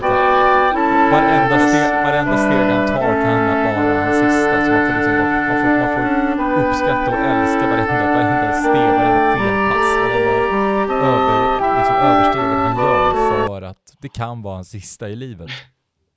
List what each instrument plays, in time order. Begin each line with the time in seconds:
0.00 bassoon B3, clarinet F#4, oboe D5, flute G5
0.71 bassoon C#4, clarinet E4, oboe A4, flute A5
1.11 flute G5
1.48 clarinet D4, bassoon D4, flute F#5
2.24 bassoon G3, oboe B4, flute E5
2.98 bassoon A3, clarinet C#4, oboe A4
3.72 bassoon D3, clarinet D4, flute F#5
5.62 bassoon D4
6.01 bassoon C#4
6.36 bassoon B3, oboe B4, flute G5
7.10 bassoon C#4, clarinet E4, oboe A4
7.86 bassoon D4, clarinet D4, flute F#5
8.61 bassoon A#3, oboe D5, flute G5
9.00 bassoon A3
9.36 bassoon G3, clarinet G4, flute A#5
9.73 bassoon A3
10.11 bassoon A#3
10.49 bassoon G3
10.86 bassoon C4, oboe D#5, flute A5
11.59 bassoon E4, oboe E5, flute G5
12.00 bassoon D4
12.34 bassoon C#4, flute A5
12.72 bassoon B3, clarinet F#4, oboe D5
13.11 bassoon A3, oboe C#5